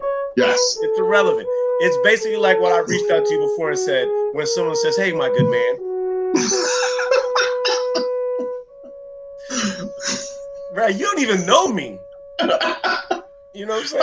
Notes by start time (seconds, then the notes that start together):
0.00 C#5
0.38 B4
0.76 A4
1.43 B4
2.18 A4
2.87 G#4
3.63 F#4
3.97 G#4
4.35 A#4
5.07 B4
5.77 F#4
6.51 B4
8.67 C#5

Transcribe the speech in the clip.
Yes. It's irrelevant. It's basically like what I reached out to you before and said when someone says, "Hey, my good man," right? You don't even know me. You know what I'm saying?